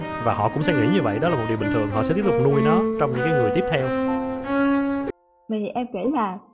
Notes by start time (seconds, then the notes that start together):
0.00 D#4
0.60 D4
1.27 D#4
1.59 D4
1.90 C4
2.21 A#3
2.52 A3
3.17 B3
3.81 C4
4.44 C#4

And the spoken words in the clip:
Và họ cũng sẽ nghĩ như vậy. Đó là một điều bình thường. Họ sẽ tiếp tục nuôi nó trong những cái người tiếp theo. Vì em nghĩ là